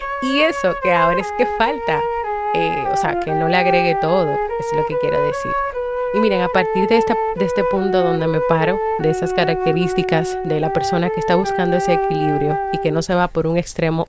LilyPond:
\new Staff \with { instrumentName = "flute" } { \time 4/4 \tempo 4 = 147 cis''2 c''4 gis'4 | ais'4. gis'4. g'8 f'8 | g'2 gis'4 ais'4 | b'4 cis''4 b'2 |
a'2 b'4 fis'4 | b'4 a'4 fis'2~ | fis'2 g'4 a'4 | g'1 | }